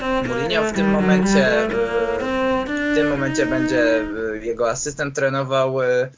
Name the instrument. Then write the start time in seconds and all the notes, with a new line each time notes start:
cello
0.00 C4
0.26 A#3
0.50 A3
0.75 G3
0.99 F#3
1.22 G3
1.45 A3
1.72 A#3
2.20 C4
2.66 D4
3.15 D#4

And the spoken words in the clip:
Mourinho. W tym momencie, e, w tym momencie będzie e, jego asystent trenował,